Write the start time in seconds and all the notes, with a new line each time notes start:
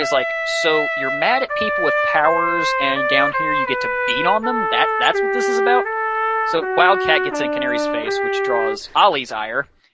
0.00 E5
1.49 D5
2.23 C5
2.95 D5
3.33 C5
3.66 B4
4.42 A4
5.14 G4
5.84 A4
6.61 F#4
7.32 D4
8.06 G4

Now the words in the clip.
is like, so you're mad at people with powers and down here you get to beat on them? That, that's what this is about? So Wildcat gets in Canary's face, which draws Ollie's ire,